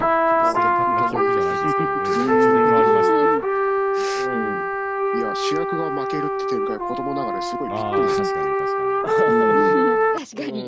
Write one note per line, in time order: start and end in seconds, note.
0.00 0.55 E4
0.55 1.11 F4
1.16 2.27 G4
2.27 3.40 A4
3.42 6.78 G4
6.78 7.91 F4
7.92 9.05 G4
9.06 10.18 A4